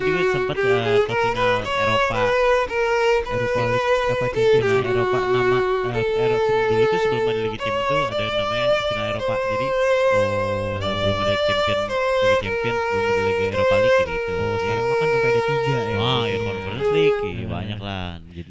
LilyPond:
\new Staff \with { instrumentName = "violin" } { \time 4/4 \tempo 4 = 111 fis'4 g'8 gis'8 ais'8 b'8 cis''4 | b'4 ais'4 b'2 | a'8 g'8 fis'2 a'4~ | a'2 cis''4 d''4~ |
d''4 c''2. | d''2 c''4 ais'4~ | ais'4 c''4 ais'2~ | ais'2. gis'4 | }